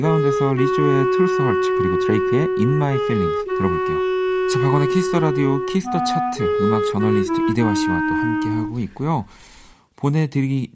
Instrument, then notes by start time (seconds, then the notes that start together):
clarinet
0.00 G#4
0.53 F#4
2.86 G#4
3.45 F#4
5.81 B3
6.36 G#4
6.96 F#4
7.25 E4
7.55 D#4